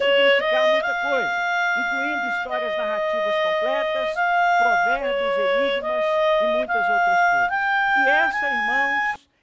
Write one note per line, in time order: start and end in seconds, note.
0.00 0.40 C#5
0.40 0.81 D#5
0.81 2.48 F5
2.48 4.15 D#5
4.15 4.98 F5
5.00 5.81 C#5
5.81 6.65 D#5
6.67 7.49 F5
7.49 8.32 G5
8.32 9.15 G#5